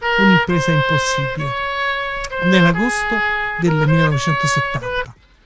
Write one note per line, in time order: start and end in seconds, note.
0.01 0.47 A#4
0.48 1.38 C5
1.38 2.30 C#5
2.30 2.73 C5
2.73 3.65 G#4
3.66 3.87 A#4
3.87 4.10 C5
4.10 4.79 C#5
4.81 5.04 B4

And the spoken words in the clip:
un'impresa impossibile. Nell'agosto del 1970